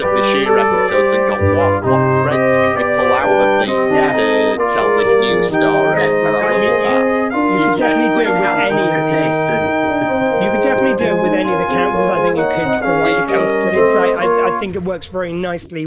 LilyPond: <<
  \new Staff \with { instrumentName = "trumpet" } { \time 4/4 \tempo 4 = 131 d''1 | c''4 dis''4 d''4 g''4 | dis''2 d''2 | g''4 dis''2. |
f''4 g''4 f''4 g''4~ | g''1 | gis''2. fis''4 | f''4 dis''2 cis''4 | }
  \new Staff \with { instrumentName = "horn" } { \time 4/4 b'4 a'8 b'8 c''4 b'4 | g'4 c''4 d''8 c''8 b'4 | g'4 a'4 ais'4. gis'8 | g'4 c''2. |
ais'1~ | ais'2 c''2~ | c''4 ais'8 gis'8 cis''8 c''8 cis''8 dis''8 | gis'4 ais'4 c''4 ais'4 | }
  \new Staff \with { instrumentName = "trombone" } { \time 4/4 g'4 a'4 g'4. f'8 | dis'4 g'2 d'4 | c'8 d'8 dis'4 f'4 ais4 | dis'2 gis'2 |
f'4 dis'4 d'4 dis'4~ | dis'1 | gis4 f'2 dis'4 | cis'2 c'4 f'4 | }
  \new Staff \with { instrumentName = "tuba" } { \time 4/4 g4. fis8 g4 g,4 | c4 c'4 b4 g4 | c'2 ais8 gis8 g8 f8 | dis4 gis4. ais8 c'4 |
d'4 dis'4 ais4 dis4~ | dis4 dis'8 d'8 c'8 ais8 gis8 g8 | f8 dis'8 cis'8 c'8 ais8 gis8 ais8 c'8 | cis'4 g4 a4 ais4 | }
>>